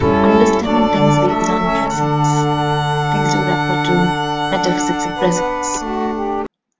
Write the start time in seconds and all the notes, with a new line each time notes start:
0.00 G3 C#4 E4 A4
0.63 F#3 D4 A4 D5
0.95 D3
1.29 A3 E5
1.60 C#4
1.89 D3 D4 F#5
4.53 D4
5.16 B3 B4
5.80 A3 F#4
6.13 G4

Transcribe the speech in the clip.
understanding things based on presence. Please do refer to Metaphysics of Presence.